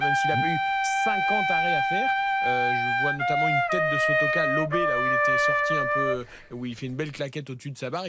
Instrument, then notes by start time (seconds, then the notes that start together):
trumpet
0.00 G5
3.19 F5
3.68 D#5
4.71 D5